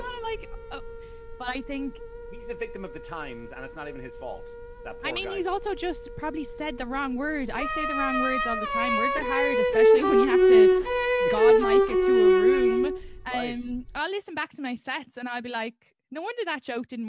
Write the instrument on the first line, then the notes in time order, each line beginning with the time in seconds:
viola
0.00 A#4
7.59 D#5
8.65 C#5
9.21 B4
9.73 A4
10.01 G4
10.28 F#4
10.85 B4
11.37 A4
11.60 G4
11.89 F#4